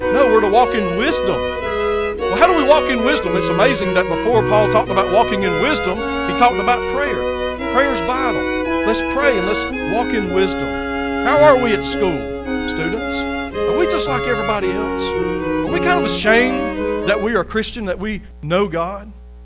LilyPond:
<<
  \new Staff \with { instrumentName = "violin" } { \time 4/4 \tempo 4 = 111 b'4 cis''4 dis''4 e''4 | fis''8 e''8 dis''4 cis''2 | b'4 dis''4 f''4 fis''4~ | fis''4 dis''4 e''4 fis''4 |
gis''4 fis''4 gis''8 fis''8 f''4~ | f''2. fis''4 | f''4 dis''4 f''4 ais'4~ | ais'8 b'8 cis''4 dis''8 cis''8 b'8 cis''8 | }
  \new Staff \with { instrumentName = "violin" } { \time 4/4 fis'2 b'2 | cis''4. b'4. ais'4 | fis'4 b'2 cis''4 | ais'4 b'4 ais'4 b'4~ |
b'4 cis''4 gis'2~ | gis'1~ | gis'4 c''4 cis''4 fis'4~ | fis'4 gis'4 dis'2 | }
  \new Staff \with { instrumentName = "clarinet" } { \time 4/4 dis'4 fis'2 gis'4 | fis'4. gis'16 a'16 gis'4 fis'8 e'8 | dis'4 fis'4 gis'4 cis'4 | fis'2 e'4 fis'4 |
e'2 dis'4 cis'4~ | cis'2. dis'4 | cis'4 gis'2 cis'4 | dis'4 cis'4 ais4 gis4 | }
  \new Staff \with { instrumentName = "tuba" } { \time 4/4 b4 ais4 b4 gis4 | ais4 b4 e4 fis4 | b,4 b4 gis4 ais4 | fis4 b4 cis'4 dis'4 |
e'4 ais4 c'4 cis'4~ | cis'4 cis4 cis'4 c'4 | cis'4 gis4 cis4 fis4 | f8 dis8 f4 g4 gis4 | }
>>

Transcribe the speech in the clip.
No, we're to walk in wisdom. Well, how do we walk in wisdom? It's amazing that before Paul talked about walking in wisdom, he talked about prayer. Prayer is vital. Let's pray and let's walk in wisdom. How are we at school, students? Are we just like everybody else? Are we kind of ashamed that we are Christian, that we know God?